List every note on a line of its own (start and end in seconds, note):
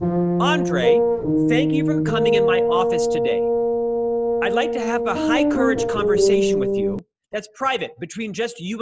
0.00 0.81 F3
0.81 1.23 A#3
1.23 2.06 D#3
2.06 5.14 A#3
5.15 5.33 D#4
5.33 5.54 D4
5.55 5.75 C4
5.75 5.96 A#3
5.96 6.14 G#3
6.14 6.97 G3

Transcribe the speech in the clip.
Andre, thank you for coming in my office today. I'd like to have a high courage conversation with you that's private between just you